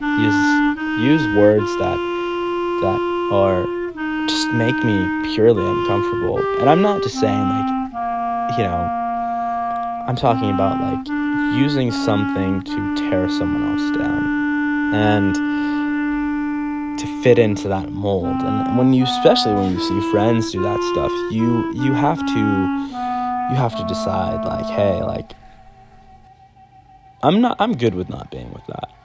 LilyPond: \new Staff \with { instrumentName = "clarinet" } { \time 4/4 \tempo 4 = 76 d'4 dis'4 f'2~ | f'4 dis'2 f'4 | g'4 c'4 ais2~ | ais4 c'4 d'4 cis'4 |
d'1~ | d'2. c'4 | b4 e'4 f'4 e'8 d'8 | cis'4 b4 a2 | }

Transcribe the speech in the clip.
use use words that that are just make me purely uncomfortable. And I'm not just saying like, you know, I'm talking about like using something to tear someone else down and to fit into that mold and when you especially when you see friends do that stuff you you have to you have to decide like hey like i'm not i'm good with not being with that.